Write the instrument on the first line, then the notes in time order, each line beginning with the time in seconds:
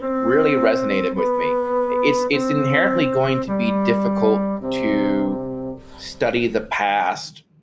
bassoon
0.00 C4
1.15 B3
2.31 C4
3.47 G3
4.60 C3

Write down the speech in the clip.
really resonated with me. It's it's inherently going to be difficult to study the past